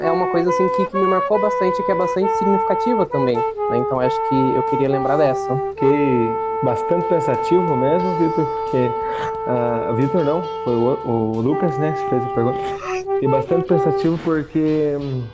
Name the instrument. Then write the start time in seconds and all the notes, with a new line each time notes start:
saxophone
0.01 F#4
0.45 B4
0.91 C#5
1.31 B4
2.19 A4
3.09 B4
3.32 A4
3.53 G#4
3.99 A4
4.86 G4
5.75 A4
11.47 G4
12.80 F#4
13.02 G4
13.22 A4
13.44 F#4
13.66 G4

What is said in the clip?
é uma coisa assim que, que me marcou bastante, que é bastante significativa também. Né? Então acho que eu queria lembrar dessa. Fiquei bastante pensativo mesmo, Vitor, porque uh, Vitor não, foi o, o, Lucas, né, que fez a pergunta. Fiquei bastante pensativo porque hum,